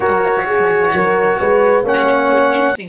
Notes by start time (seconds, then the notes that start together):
0.00 F#4 A#4 C#5
0.47 G#4
0.93 F#3 A#4
1.38 G#3 B4
1.82 A#3 C#4 C#5 F#5